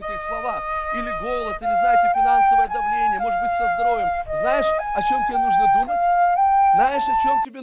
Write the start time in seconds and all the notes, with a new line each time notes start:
0.00 D#5
1.61 F5
2.13 G5
2.68 G#5
3.19 F5
4.26 D#5
4.78 G#5
5.32 G5
5.86 F5
6.35 G5
6.92 A5